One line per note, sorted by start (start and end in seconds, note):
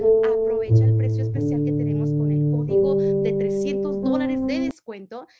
0.00 0.67 A3
0.68 1.34 A2
1.34 2.68 D3
2.69 4.02 G3
4.02 4.69 C4